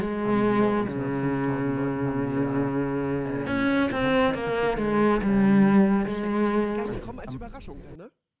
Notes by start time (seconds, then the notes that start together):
0.00 G#3
0.88 C#3
3.46 C#4
3.91 C4
4.34 A#3
4.77 G#3
5.22 G3
6.05 G#3